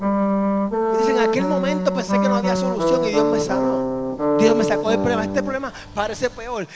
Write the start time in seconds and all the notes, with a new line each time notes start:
0.00 G3
0.70 A3
1.36 F#3
2.07 G3
2.42 F#3
2.76 E3
3.10 D3
3.46 C3
4.17 D3
4.84 G2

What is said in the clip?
y dice, en aquel momento pensé que no había solución y Dios me sanó. Dios me sacó del problema. Este problema parece peor.